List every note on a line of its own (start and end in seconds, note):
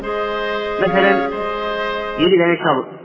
0.00 0.87 G#3
0.00 2.29 G#4
0.00 0.85 C5
0.00 0.86 D#5
0.85 1.32 C#4
0.85 1.29 C#5
0.85 1.29 F5
1.30 2.29 G#3
1.30 2.28 C5
1.30 2.29 D#5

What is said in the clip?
مثلا يريد أن يشرب